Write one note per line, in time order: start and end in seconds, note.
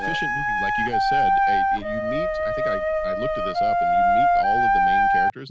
0.00 0.88 G#5
0.91 1.79 G5
1.80 3.54 D#5
3.54 4.42 F5
4.42 5.30 G5